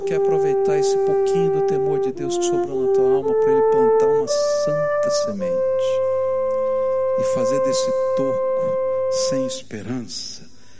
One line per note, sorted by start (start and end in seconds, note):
0.00 2.14 G4
2.15 2.69 F4
2.70 3.21 G4
3.21 4.26 A4
4.26 5.33 D5
5.39 9.65 C5